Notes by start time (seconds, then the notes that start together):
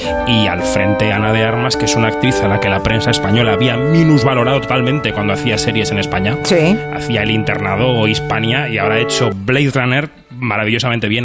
0.00 B3 D4 D5 G5
0.56 C4 D#4 C5
1.14 C#4 E4 A4
1.70 D4 F#5
2.24 G3 B4 G5
2.84 D3 A4 F#5
3.40 A3 C#4 E5
5.09 D3 D4 F#5
8.77 A3 C#4 E5
9.07 G4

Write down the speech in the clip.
Y al frente Ana de Armas, que es una actriz a la que la prensa española había minusvalorado totalmente cuando hacía series en España. Sí. Hacía El Internado o Hispania y ahora ha hecho Blade Runner maravillosamente bien.